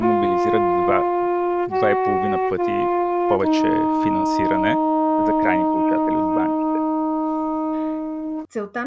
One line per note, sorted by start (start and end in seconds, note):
0.00 1.67 F4
1.67 2.52 F#4
2.53 3.37 F4
3.37 8.44 D#4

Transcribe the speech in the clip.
мобилизира 2,5 пъти повече финансиране за крайни получатели от банките. Целта